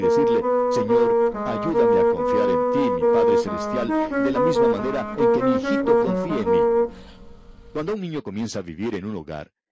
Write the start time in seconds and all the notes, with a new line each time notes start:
0.00 A#3
0.40 B3
0.87 A#3
1.33 G#3
1.72 A#3
2.15 B3
2.99 A#3
3.45 G#3
3.87 D#4
4.09 C#4
4.33 B3
4.53 A#3
4.75 G#3
5.17 A#3
5.38 C4
5.62 C#4
5.84 A#3
6.05 F#3
6.28 G#3
6.44 A#3